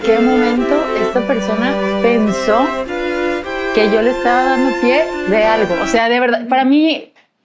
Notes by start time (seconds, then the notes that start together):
0.00 A3 C4 A4 F5
0.28 B3 D4
0.56 C4 E4 G4 E5
0.85 F#4 A4
1.12 G3 G4 B4 D5
2.26 C4 C5 E5
2.85 D4 F4 B4 F5
3.42 E4 G4 C5 G5
4.00 F4 A5
5.12 D4
5.40 B3 D5 G5
5.69 C#4 E4 E5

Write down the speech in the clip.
qué momento esta persona pensó que yo le estaba dando pie de algo. O sea, de verdad, para mí,